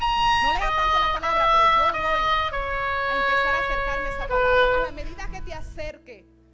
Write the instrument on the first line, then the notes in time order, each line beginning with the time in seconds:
oboe
0.00 A#5
0.60 D#5
1.22 E5
1.93 D#5
2.51 C#5
4.29 B4